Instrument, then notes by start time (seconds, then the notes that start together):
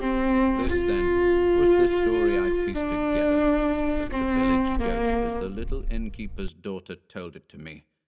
viola
0.00 C4
0.69 F4
2.73 D4
4.11 C4
4.79 A#3